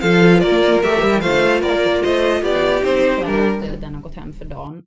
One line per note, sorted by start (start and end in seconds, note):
0.00 0.42 F3
0.00 0.83 F4
0.00 0.41 A4
0.00 0.40 F5
0.40 0.83 A#3
0.40 1.21 A#4
0.40 0.80 D5
0.83 1.02 A3
0.83 1.22 G4
0.83 1.20 E5
1.02 1.22 G3
1.20 1.62 A3
1.20 2.80 F4
1.20 1.60 C5
1.20 1.61 F5
1.60 2.02 A#3
1.60 2.01 A#4
1.60 2.02 D5
2.02 2.42 A3
2.02 2.41 C5
2.02 2.43 D#5
2.41 2.83 B3
2.41 3.63 G4
2.41 2.84 D5
2.80 3.23 C4
2.80 3.20 D#4
2.80 3.24 C5
3.21 3.67 G3
3.21 3.62 D4
3.21 3.66 A#4